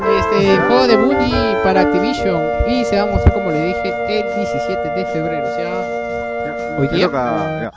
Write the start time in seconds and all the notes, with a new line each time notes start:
0.00 A3 E4 A4 C5
0.45 B3 D4 G4 D5
0.87 C4 E5
1.09 D4 F5
1.28 C#4 E4 A4 G5
1.72 D4 F5
2.16 A#3 A#4 D5
7.24 D#3 D#5 G5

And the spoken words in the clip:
Este, el juego de Bungie para Activision. Y se va a mostrar, como le dije, el 17 de febrero. O sea. Ya, ¿Hoy día? toca, ya.